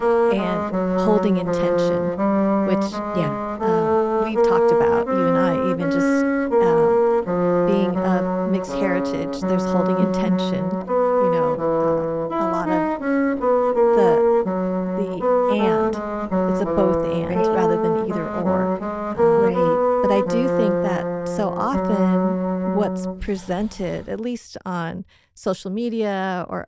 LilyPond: \new Staff \with { instrumentName = "bassoon" } { \time 4/4 \tempo 4 = 83 ais8 gis8 fis4 f4 g4 | gis4 a4 ais4 c'4 | cis'4 ais4 f4 fis4 | cis4 fis2 b4 |
e4 e'8 dis'8 cis'8 b8 ais4 | fis4 b8 a8 gis8 fis8 e4 | a4 gis8 fis8 gis8 ais8 b4 | f2 fis2 | }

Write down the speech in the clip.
and holding intention, which yeah um, we've talked about you and I, even just um, being of mixed heritage. There's holding mm-hmm. intention. You know, uh, a lot of the the and it's a both and right. rather than either or. Um, right. But I do think that so often what's presented, at least on social media or